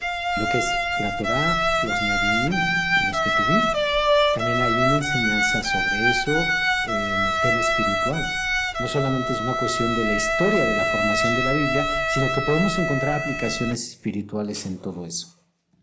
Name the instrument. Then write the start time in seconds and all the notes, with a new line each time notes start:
violin
0.01 F5
1.23 E5
1.86 F5
2.51 G5
3.12 E5
3.74 D5
4.39 E5
5.00 F#5
5.64 G5
6.25 F#5
6.88 E5
8.12 F#5
8.74 E5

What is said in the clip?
lo que es la Torá, los Nevi'im y los Ketubim, también hay una enseñanza sobre eso en el tema espiritual. No solamente es una cuestión de la historia de la formación de la Biblia, sino que podemos encontrar aplicaciones espirituales en todo eso.